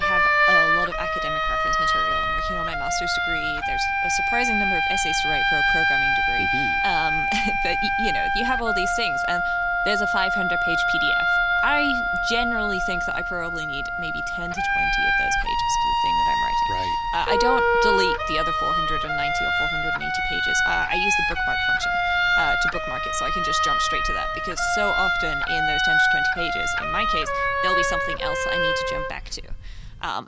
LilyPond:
\new Staff \with { instrumentName = "oboe" } { \time 4/4 \tempo 4 = 66 d''4 dis''2 f''4 | g''1~ | g''4. f''2~ f''8~ | f''1 |
g''4 ais''2 ais'4 | dis''4 f''4 fis''4 gis''8 fis''8 | f''4 dis''2 f''4 | fis''4 f''8 dis''8 cis''4 c''4 | }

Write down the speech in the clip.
have a lot of academic reference material. I'm working on my master's degree. There's a surprising number of essays to write for a programming degree. Um, but, you know, you have all these things. And there's a 500 page PDF. I generally think that I probably need maybe 10 to 20 of those pages for the thing that I'm writing. Right. Uh, I don't delete the other 490 or 480 pages. Uh, I use the bookmark function uh, to bookmark it so I can just jump straight to that because so often in those 10 to 20 pages, in my case, there'll be something else I need to jump back to. Um,